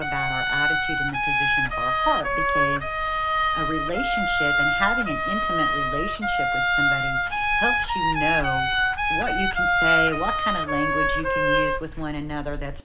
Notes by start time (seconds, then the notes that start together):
0.00 F#5
1.13 G#5
1.70 D#5
2.23 C#5
2.80 D#5
3.93 F5
5.05 D#5
6.21 F5
7.30 G#5
7.88 A#5
8.15 G#5
8.43 F#5
8.96 G#5
9.26 F#5
9.55 F5
10.11 D#5
10.66 C#5
11.23 C5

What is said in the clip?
about our attitude and the position of our heart because a relationship and having an intimate relationship with somebody helps you know what you can say, what kind of language you can use with one another that's